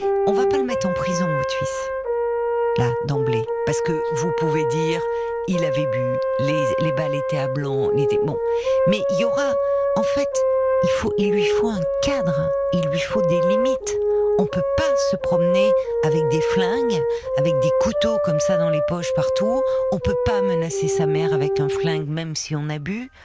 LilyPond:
\new Staff \with { instrumentName = "horn" } { \time 4/4 \tempo 4 = 87 g'4 c''2 ais'4~ | ais'8 a'8 ais'2. | c''2. gis'4 | ais'8 c''8 cis''2 c''4 |
gis'4 cis''2 c''4 | gis'4 cis''4 c''4 ais'4~ | ais'4 c''4 d''4. c''8~ | c''4 b'4 g'2 | }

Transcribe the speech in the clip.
on va pas le mettre en prison, votre fils. Là, d'emblée. Parce que vous pouvez dire, il avait bu, les, les balles étaient à blanc, était bon. Mais il y aura, en fait, il faut, il lui faut un cadre, il lui faut des limites on peut pas se promener avec des flingues, avec des couteaux comme ça dans les poches partout. On peut pas menacer sa mère avec un flingue même si on a bu.